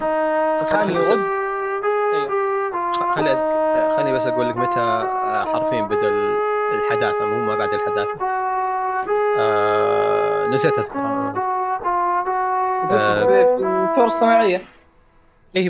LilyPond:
\new Staff \with { instrumentName = "trombone" } { \time 4/4 \tempo 4 = 132 dis'2 g'2 | gis'4 g'4 f'4 dis'4~ | dis'2 f'4 fis'4 | dis'4 gis'2.~ |
gis'2 fis'2 | gis'1 | cis'4 fis'4 f'4 fis'4~ | fis'4 b4 e'2 | }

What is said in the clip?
فكان يرد. أيوه خلي أذك... خليني بس أقول لك متى حرفيا بدأ ال- الحداثة مو ما بعد الحداثة. آه... نسيت أذكر. آه، آه. في الثورة الصناعية. إيه